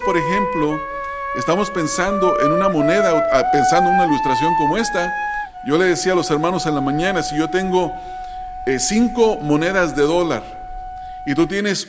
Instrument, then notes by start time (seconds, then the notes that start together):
flute
0.00 B4
0.68 C#5
2.06 D5
2.76 E5
3.42 F#5
3.74 G5
4.06 A5
4.79 G#5
5.45 F#5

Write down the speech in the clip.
por ejemplo, estamos pensando en una moneda, ah, pensando en una ilustración como esta, yo le decía a los hermanos en la mañana, si yo tengo eh, cinco monedas de dólar, y tú tienes